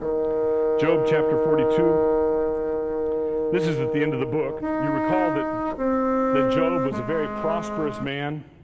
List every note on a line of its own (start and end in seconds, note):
0.00 4.60 D#3
4.60 5.76 D#4
5.76 6.91 C4
6.91 8.06 G#3